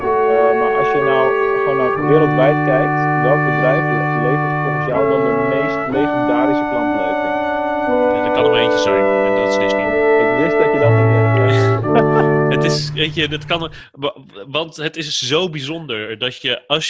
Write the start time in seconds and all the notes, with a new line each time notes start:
0.00 A3 F#4 A4 C#5
1.00 G4
1.95 D3 F#4 D5
4.90 A3 C#4 E5
5.92 D4 F#5
6.90 C#4
7.86 B3 B4
8.38 A3
8.85 G3 E5
9.83 A3 A4
10.82 A2 C#4
11.32 G4
11.81 D3 A3 F#4 D5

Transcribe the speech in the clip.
Eh, maar als je nou gewoon naar wereldwijd kijkt, welk bedrijf le- levert volgens jou dan de meest legendarische klantbeleving? Ja, er kan er maar eentje zijn, en dat is Disney. Ik wist dat je dat ging zeggen. Echt. Het is, weet je, dat kan, wa- want het is zo bijzonder dat je als